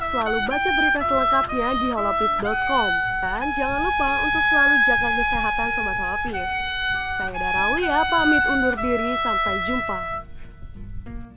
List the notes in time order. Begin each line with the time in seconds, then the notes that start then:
0.00 E5
0.25 F#5
0.50 G5
0.99 E5
1.48 D#5
1.96 E5
2.43 F#5
3.40 G#5
6.33 F#5
7.33 G#5
7.82 F#5
8.76 E5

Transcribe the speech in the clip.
selalu baca berita selengkapnya di holopis.com. Dan jangan lupa untuk selalu jaga kesehatan Sobat Holopis. Saya Dara Aulia, pamit undur diri, sampai jumpa.